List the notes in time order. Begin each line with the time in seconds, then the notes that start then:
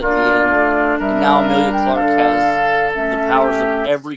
0.00 A#3 D4 F4 D5
0.49 A3
0.98 G3 A#4 E5
1.47 F5
1.72 G5
1.95 D3 A4 F5
2.94 A3 C#4 E5
3.42 G4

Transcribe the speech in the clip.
at the end. And now Emilia Clarke has the powers of every